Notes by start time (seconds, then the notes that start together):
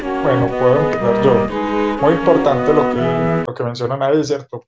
0.00 A#3 C#4 F#4 C#5
0.48 B3 D#5
0.73 G#4
0.99 G3 A#3 A#4
1.48 G#3 D#4 G#4 B4
1.97 A#3 C#4 C#5
2.25 F#4
2.45 B3 D#5
2.95 E3 G#4 E5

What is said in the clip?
Bueno, puedo empezar yo. Muy importante lo que, lo que mencionan ahí, ¿cierto?